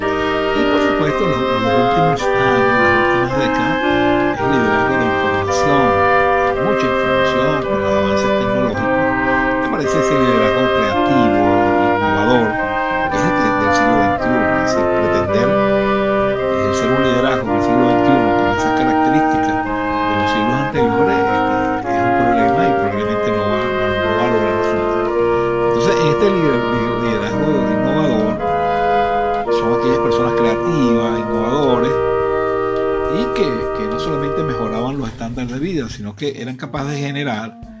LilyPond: <<
  \new Staff \with { instrumentName = "flute" } { \time 4/4 \tempo 4 = 55 dis''4. f''8 g''4 gis''4 | g''4 f''4 dis''4 d''4 | c''4 dis''4 f''4 g''4~ | g''8 f''8 dis''4 d''4 dis''4 |
f''4 g''4 gis''4 fis''4 | f''4 dis''2 d''4~ | d''4 dis''4 f''4 d''4~ | d''8 dis''2.~ dis''8 | }
  \new Staff \with { instrumentName = "oboe" } { \time 4/4 ais'4 c''4 d''4 c''4 | ais'8 c''8 d''4 c''4 b'4 | g'4 c''4. ais'4 c''8 | d''4 g'8 a'8 b'4 c''4 |
ais'2 c''4 ais'4 | gis'8 ais'8 c''2 ais'4~ | ais'2 b'4 ais'4~ | ais'1 | }
  \new Staff \with { instrumentName = "clarinet" } { \time 4/4 g'4. gis'8 g'8 f'8 dis'8 f'8 | g'1 | dis'4 g'4 f'4 dis'4 | d'4 dis'8 f'8 g'2 |
f'4 dis'2 cis'8 dis'8 | f'8 g'8 gis'8 fis'8 f'2~ | f'4 dis'4 gis'4 f'4~ | f'4 g'2. | }
  \new Staff \with { instrumentName = "bassoon" } { \time 4/4 dis'8 d'8 c'4 b4 c'8 d'8 | dis'4 b4 c'4 g4 | c4 c'4 d'4 dis'4 | b4 c'4 g4 c'4 |
d'4 dis'4 gis4 ais8 c'8 | cis'4 gis4 a4 ais4 | gis4 g4 gis4 ais4 | ais,4 dis2. | }
>>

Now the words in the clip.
Y por supuesto, los, los últimos años, las últimas décadas, es liderazgo de información. Hay mucha información con los avances tecnológicos y aparece ese liderazgo creativo, innovador, que es el que del siglo XXI, es decir, pretender ejercer un liderazgo en el siglo XXI con esas características de los siglos anteriores este, es un problema y probablemente no va, no va a lograr resultados. Entonces, en este liderazgo innovador, son aquellas personas creativas, innovadores, y que, no solamente mejoraban los estándares de vida, sino que eran capaces de generar,